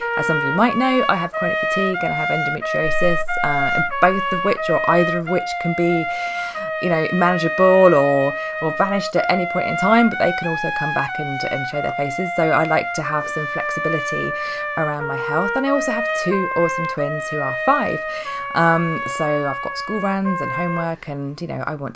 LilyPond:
\new Staff \with { instrumentName = "trumpet" } { \time 4/4 \tempo 4 = 92 ais'4 cis''4 dis''4 f''4 | dis''4 f''4 cis''4 dis''4 | f''2 dis''2~ | dis''2 f''4. fis''8 |
gis''4 fis''4 f''2 | d''2. ais'4 | dis''4 c''4 dis''2 | cis''2. c''4 | }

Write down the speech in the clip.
as some of you might know, I have chronic fatigue and I have endometriosis, uh, both of which or either of which can be you know manageable or or vanished at any point in time but they can also come back and and show their faces. So i like to have some flexibility around my health. And i also have two awesome twins who are five. Um, so i've got school runs and homework and you know i want